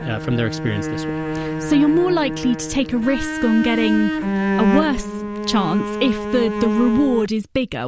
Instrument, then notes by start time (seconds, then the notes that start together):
cello
0.00 D#3
3.02 D#4
4.21 G3
4.83 G#3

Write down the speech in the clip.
uh, from their experience this way. So you're more likely to take a risk on getting a worse chance if the, the reward is bigger.